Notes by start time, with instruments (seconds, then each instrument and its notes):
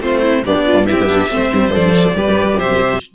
0.00 cello A3, viola C4, violin F4 C5
0.21 violin E4
0.45 cello B3, violin D4 D5, viola G4
0.65 viola F4
0.86 cello C4, viola E4, violin G4 E5
1.05 cello B3, viola D4
1.29 cello A3, viola C4, violin C5
1.53 cello G3
1.71 cello F3, viola A4, violin D5
2.14 cello G3, viola G4, violin B4
2.58 cello C3, violin C5 E5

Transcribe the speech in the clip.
bo pamiętaj, że jeśli 2.20, to tak naprawdę jakieś